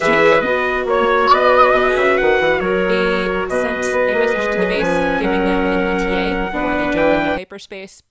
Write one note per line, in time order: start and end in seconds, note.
0.00 0.44 E3
0.00 0.42 G#4
0.00 0.85 B4
0.00 0.41 E5
0.41 0.85 B3
0.41 4.34 F#4
0.41 0.84 D#5
0.85 1.28 A#3
0.85 1.31 C#5
1.31 1.72 B3
1.31 2.61 B4
1.31 1.97 D#5
1.72 1.93 B2
1.96 2.18 C#3
1.96 2.17 E5
2.17 2.39 D#3
2.17 2.60 F#5
2.39 2.60 E3
2.60 3.46 F#3
2.60 3.48 A#4
2.60 3.47 C#5
3.48 3.91 B2
3.48 5.21 B4
3.48 4.79 D#5
3.91 4.13 B3
4.13 4.34 A#3
4.34 4.56 G#3
4.34 4.74 G#4
4.56 4.78 F#3
4.74 5.22 F3
4.74 6.48 C#4
4.74 5.22 G#5
5.21 6.52 F#3
5.21 6.52 A#4
5.21 6.97 F#5
6.52 6.93 B3
6.52 7.38 D4
6.52 7.38 B4
6.93 7.37 E3
6.93 7.38 G5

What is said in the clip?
Jacob. Ah! They sent a message to the base giving them an ETA before they jumped into hyperspace,